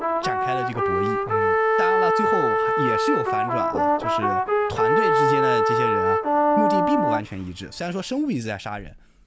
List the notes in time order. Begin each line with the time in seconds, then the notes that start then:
0.00 E4
0.23 F#4
0.77 G4
1.29 A4
3.25 F#4
3.49 E4
3.76 D4
4.01 E4
4.21 F#4
4.47 G#4
4.77 A4
6.23 D4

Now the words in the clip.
展开了这个博弈，嗯，当然了，最后还也是有反转啊，就是团队之间的这些人啊，目的并不完全一致。虽然说生物一直在杀人，